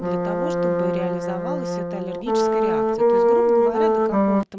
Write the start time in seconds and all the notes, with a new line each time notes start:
0.00 F3
2.25 A3
2.97 A#3
3.71 A3
4.11 G3